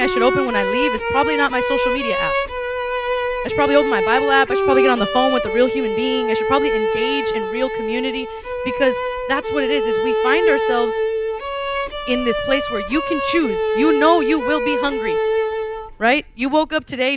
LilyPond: \new Staff \with { instrumentName = "violin" } { \time 4/4 \tempo 4 = 121 fis'4 b'4 ais'4 b'4 | cis''4 b'2 a'4~ | a'4 g'4 d''4 a'4~ | a'1~ |
a'4 b'2 a'4~ | a'2. cis''4 | d''2 cis''4 a'4~ | a'4 b'4 a'2 | }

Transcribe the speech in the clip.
I should open when I leave is probably not my social media app. I should probably open my Bible app. I should probably get on the phone with a real human being. I should probably engage in real community because that's what it is is we find ourselves in this place where you can choose. You know you will be hungry right? You woke up today